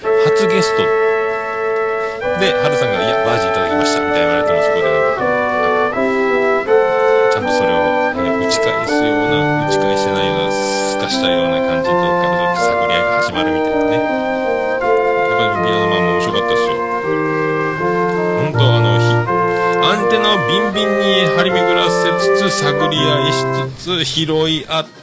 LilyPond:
<<
  \new Staff \with { instrumentName = "trumpet" } { \time 4/4 \tempo 4 = 81 e''2. g''4~ | g''4 fis''4 e''4 d''4 | e''4 fis''4 g''4 e''4 | fis''4 g''2. |
a''4 f''4 g''2 | f''4 dis''4 d''8 c''4.~ | c''4 ais'4 c''4 d''4 | dis''4 f''8 d''4. c''4 | }
  \new Staff \with { instrumentName = "horn" } { \time 4/4 cis''2. d''4 | e''4. d''4 c''8 b'8 a'8 | g'4 c''4 b'4 a'4~ | a'4 b'2 c''4~ |
c''4 d''4 ais'4 c''4~ | c''4 a'4 ais'2 | a'4 f'4 a'4 ais'4 | c''2~ c''8 b'8 g'4 | }
  \new Staff \with { instrumentName = "trombone" } { \time 4/4 a'2. b'4 | a'2~ a'8 g'8 fis'4 | e'4 a'4 d'4 e'4 | d'2. e'4 |
f'2 dis'2 | f'2. g'4 | f'8 dis'8 d'4 f'2 | g'4 a'4 g'8. f'16 e'4 | }
  \new Staff \with { instrumentName = "tuba" } { \time 4/4 a2. b4 | cis'4 d'4 a4 b4 | c'8 b8 a4 b4 c'8 a8 | d'8 d8 g2 c'4 |
f4 ais4 dis'8 d'8 c'8 ais8 | a4 f4 ais4 dis4 | f4 ais,4 f4 ais4 | g4 f4 g4 c4 | }
>>